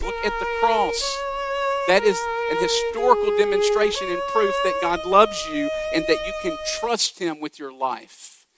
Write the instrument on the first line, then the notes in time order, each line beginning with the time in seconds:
violin
0.01 A#4
1.00 C#5
1.95 A#4
2.96 G#4
3.94 C#5
4.93 D#5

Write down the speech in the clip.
Look at the cross. That is an historical demonstration and proof that God loves you and that you can trust Him with your life.